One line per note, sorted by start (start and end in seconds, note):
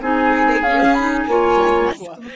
0.00 0.61 C4
0.00 0.64 D#4
0.00 1.29 G#4
0.00 0.63 G#5
0.61 1.25 C#4
0.61 0.97 C#4
0.61 0.93 F5
0.93 1.28 D#4
0.93 1.09 B5
1.12 1.92 G#5
1.27 1.92 A#3
1.27 1.93 F4
1.27 1.93 C#5